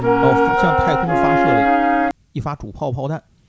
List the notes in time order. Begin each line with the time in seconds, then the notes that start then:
0.00 A#3 C#4 A#4 F#5
0.55 C4
1.06 C#4 F4 G#4 F5
1.60 D#4